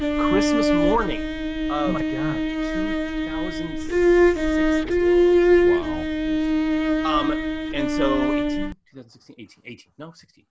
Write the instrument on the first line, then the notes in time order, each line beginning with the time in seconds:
viola
0.00 D4
0.99 D#4
3.90 F4
4.35 D#4
4.89 F4
5.81 D#4
7.76 D4